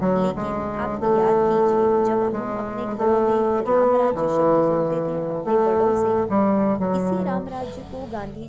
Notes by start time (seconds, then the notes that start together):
0.00 F#3
0.35 G#3
1.00 A3
2.31 G#3
2.97 A3
3.64 B3
4.14 E3
5.44 A3
6.29 G3
6.78 F#3